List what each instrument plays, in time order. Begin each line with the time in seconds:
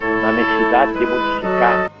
0.00 bassoon A2, clarinet E4, oboe A4, flute C#5
0.47 bassoon A3
0.93 bassoon G#3, oboe B4, flute B4
1.41 bassoon F#3, clarinet F#4, oboe A4, flute D#5